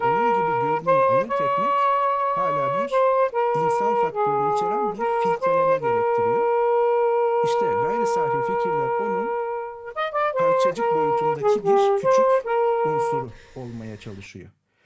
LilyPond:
\new Staff \with { instrumentName = "saxophone" } { \time 4/4 \tempo 4 = 145 ais'2 c''4 cis''4~ | cis''2. c''4 | ais'2 gis'2 | ais'4 c''4 ais'2~ |
ais'1~ | ais'1 | dis''8 d''8 c''4 ais'4. gis'8 | g'4 c''4 ais'2 | }